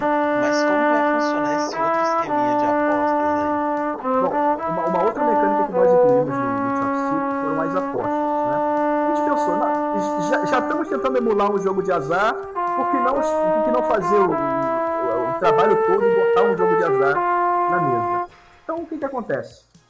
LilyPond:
\new Staff \with { instrumentName = "trombone" } { \time 4/4 \tempo 4 = 105 d'2. e'4 | d'2. c'8 d'8 | e'4 d'4 b4 cis'4~ | cis'2 d'2~ |
d'2. g'4~ | g'2 f'4 dis'4~ | dis'8 f'8 e'2 a'4 | ais'4 a'8 g'8 f'2 | }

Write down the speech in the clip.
Mas como que vai funcionar esse outro esqueminha de apostas aí? Bom, uma, uma outra mecânica que nós incluímos no, no Chopstick foram as apostas, né? A gente pensou, não, já, já, estamos tentando emular um jogo de azar, por que não, por que não fazer o, o, o trabalho todo e botar um jogo de azar na mesa? Então, o que, que acontece?